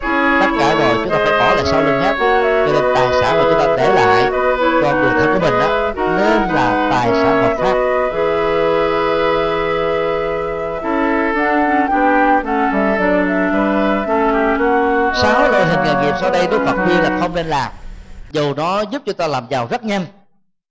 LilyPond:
<<
  \new Staff \with { instrumentName = "flute" } { \time 4/4 \tempo 4 = 111 cis''2 dis''4 e''4 | fis''8 e''8 dis''4 e''4 fis''4 | dis''8 cis''8 b'8 cis''8 dis''8 e''8 fis''4~ | fis''4 e''4 dis''4 e''4~ |
e''1~ | e''4 fis''4 g''4 fis''8 e''8 | d''8 e''2~ e''8 fis''4 | dis''4 cis''4 b'2 | }
  \new Staff \with { instrumentName = "oboe" } { \time 4/4 gis'4 cis''4 c''4 cis''4~ | cis''4 b'2 cis''4 | b'4 fis'4 b'4 ais'4 | b'4 cis''4 b'2~ |
b'1 | a'2 g'4 a'4~ | a'4 b'4 a'8 g'8 fis'4~ | fis'2~ fis'8 f'8 fis'4 | }
  \new Staff \with { instrumentName = "clarinet" } { \time 4/4 e'2 gis'2 | fis'2 gis'4 fis'4~ | fis'8 e'8 dis'4 gis'4 fis'8 e'8 | dis'4 cis'4 fis'4 gis'4~ |
gis'1 | e'4 d'8 cis'8 d'4 cis'4 | d'2 cis'2 | b4 ais4 b8 cis'8 dis'4 | }
  \new Staff \with { instrumentName = "bassoon" } { \time 4/4 cis'4 a4 gis4 cis'4 | ais4 b4 e4 ais4 | b4. ais8 gis4 dis'4 | gis4 ais4 b4 e4~ |
e1 | cis'4 d'4 b4 a8 g8 | fis4 g4 a4 ais4 | b4 fis4 gis4 fis4 | }
>>